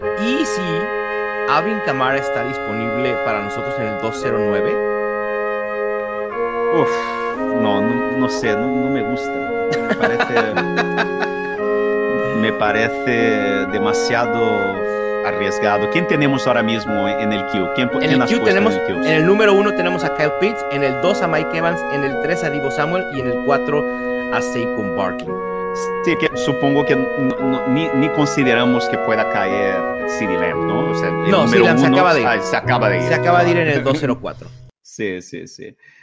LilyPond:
<<
  \new Staff \with { instrumentName = "trumpet" } { \time 4/4 \tempo 4 = 57 dis''2 f''2 | dis''2 cis''4 dis''4 | f''4. fis''8 gis''4 dis''4 | f''4 fis''8 f''8 dis''2 |
f''4 fis''4 gis''4 f''4~ | f''8 gis''8 fis''4 dis''2 | cis''4 dis''4 e''4 fis''8 e''8 | dis''4 cis''2 b'4 | }
  \new Staff \with { instrumentName = "horn" } { \time 4/4 c''2 cis''2 | c''2 ais'4 gis'4~ | gis'4 ais'4 gis'2~ | gis'4 ais'4 c''2 |
cis''2 dis''4 cis''4~ | cis''2 b'2 | ais'4 b'2 cis''4~ | cis''8 b'4. ais'4 fis'4 | }
  \new Staff \with { instrumentName = "trombone" } { \time 4/4 gis'1~ | gis'2 f'4 dis'4 | cis'2. c'4 | cis'2 gis'2~ |
gis'4 ais'4 gis'2~ | gis'4 fis'2.~ | fis'2 gis'4 fis'4~ | fis'8 gis'16 a'16 gis'4 fis'8 e'8 dis'4 | }
  \new Staff \with { instrumentName = "tuba" } { \time 4/4 gis2 cis'2 | gis2 ais4 c'4 | cis'4 ais4 f8 fis8 gis4 | cis'8 c'8 ais4 gis2 |
cis'4 c'8 ais8 c'4 cis'4 | b4 ais4 b2 | fis4 b8 ais8 gis4 ais4 | b4 e4 fis4 b,4 | }
>>